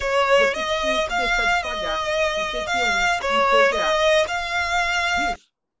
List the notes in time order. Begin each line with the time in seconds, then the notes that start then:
0.00 C#5
0.54 D#5
1.09 F5
1.62 D#5
2.66 F5
3.21 C#5
3.72 D#5
4.27 F5